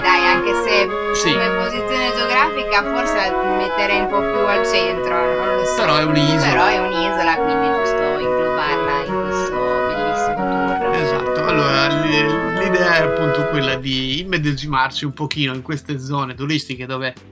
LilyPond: <<
  \new Staff \with { instrumentName = "flute" } { \time 4/4 \tempo 4 = 139 cis''2. dis''4~ | dis''2~ dis''8 e''4 fis''8~ | fis''8 gis''8 fis''8 e''2 dis''8~ | dis''2 e''4 fis''4 |
gis''4 fis''4 e''4 dis''4 | cis''2 dis''4 f''4 | fis''4. e''8 dis''4 e''4 | cis''4 dis''4 e''2 | }
  \new Staff \with { instrumentName = "oboe" } { \time 4/4 gis'4 ais'8 c''8 cis''2 | c''2~ c''8 cis''4 b'8~ | b'4. cis''2 b'8~ | b'2~ b'8 ais'8 b'4~ |
b'4 cis''2 b'4~ | b'4 ais'4 b'2 | ais'4 cis''4 b'2 | a'2 b'2 | }
  \new Staff \with { instrumentName = "clarinet" } { \time 4/4 f'4. fis'8 gis'4 ais'4 | gis'2.~ gis'8 fis'8~ | fis'8 e'8 fis'8 gis'4 fis'4.~ | fis'2 e'4 fis'4 |
e'4 cis'4 fis'2 | gis'4 fis'2 gis'4 | cis'4 fis'2 e'4~ | e'4 fis'4 gis'2 | }
  \new Staff \with { instrumentName = "bassoon" } { \time 4/4 cis'8 c'8 ais4 gis4 fis4 | gis2~ gis8 cis'8 dis'8 e'8 | dis'8 e'8 dis'8 cis'8 b8 ais4 b8~ | b2 cis'4 dis'4 |
e'4 ais2 b4 | e4 fis4 b4 gis4 | fis4 ais4 b8 a8 gis4 | a8 gis8 fis4 e2 | }
>>